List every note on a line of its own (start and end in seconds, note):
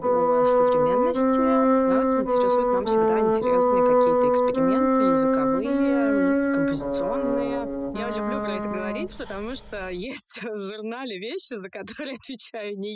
0.00 1.13 B3
1.13 2.24 C4
2.24 2.81 B3
2.84 3.40 A3
3.40 4.52 B3
4.52 5.62 C4
5.62 6.76 C#4
6.78 7.91 C#3
7.92 9.06 G#3